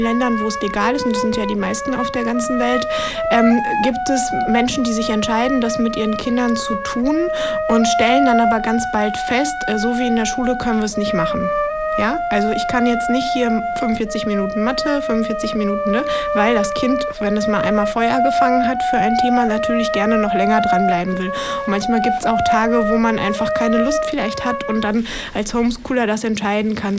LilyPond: \new Staff \with { instrumentName = "flute" } { \time 4/4 \tempo 4 = 77 cis''4 b'4 cis''4 dis''4 | e''8 gis''8 fis''4 dis''2 | cis''4 dis''4 f''4 fis''4~ | fis''2 dis''8 d''8 dis''8 f''8~ |
f''2 dis''2 | d''2 dis''4 f''4 | fis''4 dis''4 f''4 cis''4 | fis''8 f''8 dis''8 cis''8 dis''4 cis''4 | }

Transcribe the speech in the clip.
Ländern, wo es legal ist, und das sind ja die meisten auf der ganzen Welt, ähm, gibt es Menschen, die sich entscheiden, das mit ihren Kindern zu tun und stellen dann aber ganz bald fest, äh, so wie in der Schule können wir es nicht machen. Ja, also ich kann jetzt nicht hier 45 Minuten Mathe, 45 Minuten, ne, weil das Kind, wenn es mal einmal Feuer gefangen hat für ein Thema, natürlich gerne noch länger dranbleiben will. Und manchmal gibt es auch Tage, wo man einfach keine Lust vielleicht hat und dann als Homeschooler das entscheiden kann.